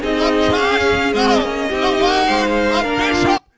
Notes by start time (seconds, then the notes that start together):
0.00 C4 D#4 G#4 D#5
0.57 C#4 F5
1.12 G#3 C4 D#5
1.41 A#3 C#4
1.68 C4 D#4 G4
2.01 A#3
2.26 G#3 C5 F5
2.82 A#3 D4 A#4
3.11 F4